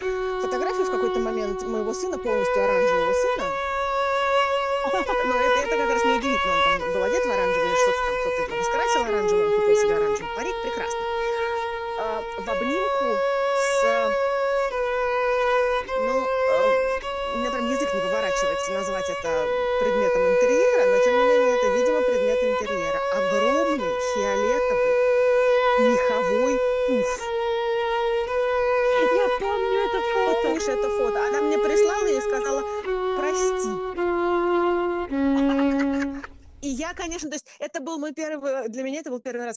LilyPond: \new Staff \with { instrumentName = "violin" } { \time 4/4 \tempo 4 = 53 fis'2 b'4 cis''4~ | cis''8 b'8 ais'8 cis''8 b'4. ais'8 | gis'4 ais'2 cis''4~ | cis''4 b'4 c''4 cis''4~ |
cis''4 b'2. | cis''4 b'2. | ais'4 b'4 ais'4 gis'4~ | gis'4 fis'4 f'4 cis'4 | }